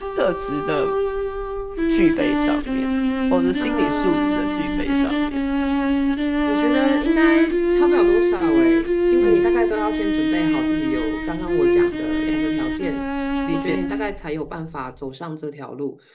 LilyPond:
\new Staff \with { instrumentName = "viola" } { \time 4/4 \tempo 4 = 136 g'1 | e'4 d'4 c'2 | d'2. cis'8 d'8 | cis'2 d'2 |
e'4 f'2 e'4 | f'2 dis'2~ | dis'2 f'4 dis'4~ | dis'4 cis'2. | }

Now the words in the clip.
特质的具备上面，或者心理素质的具备嗯。上面，我觉得应该差不了多少诶，因为你大嗯，概都要先准备好自己有刚刚我讲的两个条件，我觉得你大概才有办法走上这条路。